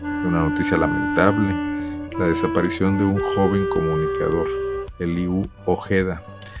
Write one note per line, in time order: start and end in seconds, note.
0.00 2.09 D4
2.10 2.78 E4
2.78 3.13 D4
3.13 4.87 G4